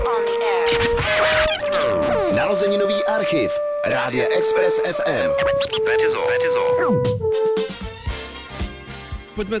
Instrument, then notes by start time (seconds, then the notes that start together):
horn
0.00 A#4
1.04 D#5
1.59 D5
4.14 A4
4.92 D5
5.17 C#5
5.69 A4
6.17 B4
7.20 A4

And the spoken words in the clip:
on the air. Narozeninový archiv. Rádia Express FM. That is all. That is all. Pojďme